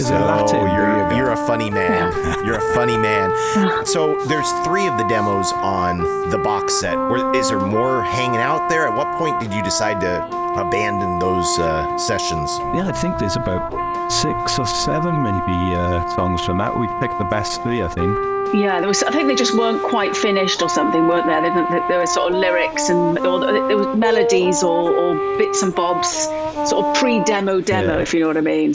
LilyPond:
\new Staff \with { instrumentName = "trombone" } { \time 4/4 \tempo 4 = 70 d'2 a'8 g'8 a'4~ | a'8 g'8 f'2 g'4 | c'4 f'2 e'4 | f'2. e'4 |
f'1~ | f'4 g'2. | f'2 dis'8 d'8 c'4 | ais8 d'8 g'4 f'8 dis'8 d'4 | }